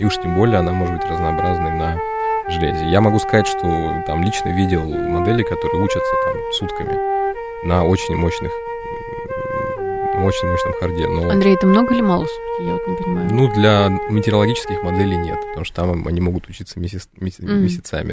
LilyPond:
\new Staff \with { instrumentName = "flute" } { \time 4/4 \tempo 4 = 123 fis'2 g'2 | a'4 g'2.~ | g'2 f'4 ais'4 | c''4 ais'8 gis'8 g'4 ais'4~ |
ais'2. c''4 | g'4 c''4 ais'4 c''4~ | c''4 ais'2 gis'4~ | gis'4 ais'4 gis'2 | }